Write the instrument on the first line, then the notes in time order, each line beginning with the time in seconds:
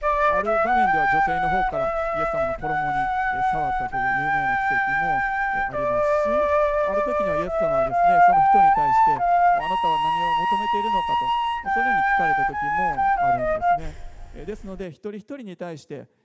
flute
0.01 D5
0.45 E5
0.66 F#5
0.86 G5
1.27 F#5
1.71 E5
2.60 F#5
3.91 G5
5.72 D5
7.45 E5
7.89 F5
8.32 G5
8.74 A5
9.18 F5
9.59 A#5
11.64 G5
12.51 G#5
12.96 G5
13.16 F5
13.37 D#5
13.59 F5